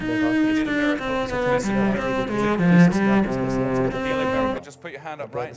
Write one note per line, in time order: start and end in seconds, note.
0.00 0.65 D#4
0.65 0.98 D4
0.98 1.29 C4
1.29 1.62 B3
1.63 1.96 G3
1.97 2.28 C4
2.28 2.58 G#3
2.58 2.91 F3
2.91 3.24 G3
3.25 3.91 C3
3.91 4.56 C4